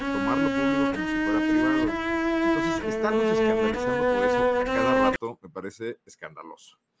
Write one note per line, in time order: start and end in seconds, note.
0.00 0.94 C#4
0.95 1.87 D#4
1.87 2.81 E4
2.81 3.74 A3
3.74 4.66 B3
4.66 5.13 C4